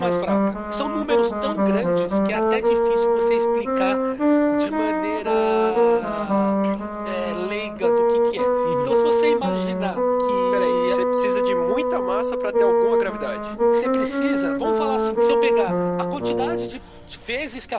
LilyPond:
\new Staff \with { instrumentName = "bassoon" } { \time 4/4 \tempo 4 = 115 f8 g8 gis4 ais8 gis8 g8 f8 | g8 a8 ais2 c'4 | d'4 dis'4 a4 ais8 gis8 | g4 gis2 ais4 |
b4 ais4 fis4 b4~ | b1 | ais4 gis4 ais8 c'8 cis'4 | a4 ais4 f4 ais,4 | }